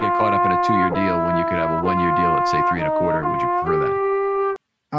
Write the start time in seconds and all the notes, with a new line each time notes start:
0.00 F4
0.93 E4
1.85 F4
2.77 D#4
3.21 F4
3.65 G4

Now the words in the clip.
to get caught up in a two-year deal when you could have a one-year deal at say three and a quarter? Would you prefer that?